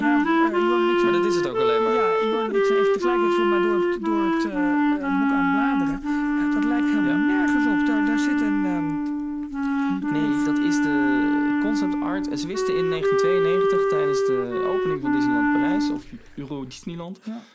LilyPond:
\new Staff \with { instrumentName = "clarinet" } { \time 4/4 \tempo 4 = 120 d'8 e'8 f'2 a'4~ | a'4 g'4 f'2 | e'4 d'4 cis'2 | d'1~ |
d'2. cis'4 | d'1~ | d'4 fis'4 g'2~ | g'4 fis'4 d'2 | }